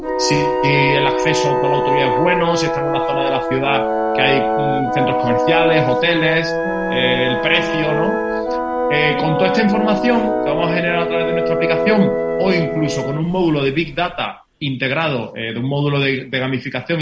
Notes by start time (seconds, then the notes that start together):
0.00 D#4 F#4 B4 A#5
1.22 A5
2.41 E4 G#5
3.62 A3 C#5 F#5
4.82 B3 D#4 B4
6.02 E3 E4 G#5
6.62 F#3
7.25 G#3
7.85 A3
8.43 B3 F#5
9.05 C#4
9.61 B2 D#4
10.23 A4
10.53 E5
10.82 E3 B3 G#4